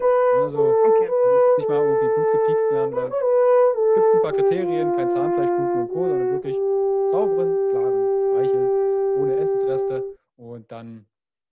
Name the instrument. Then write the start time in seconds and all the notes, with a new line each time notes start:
horn
0.00 B4
0.54 A4
1.08 B4
1.59 A4
2.92 B4
3.09 C#5
3.21 B4
3.74 A4
4.28 G4
4.55 F4
5.88 F#4
6.44 G4